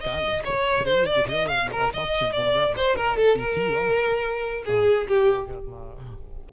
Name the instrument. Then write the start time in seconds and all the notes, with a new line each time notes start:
violin
0.00 D#5
0.44 C#5
0.85 C5
1.06 D5
1.28 D#5
1.48 F5
1.72 A#4
1.93 D#5
2.32 D5
2.76 C5
2.96 A#4
3.17 A4
3.38 A#4
4.65 G#4
5.07 G4